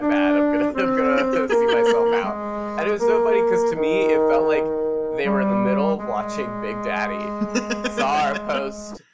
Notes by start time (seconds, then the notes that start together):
0.00 D4
0.73 C4
1.49 A#3
2.22 G#3
2.99 A#3
3.74 D#3
5.24 G3
5.97 G#3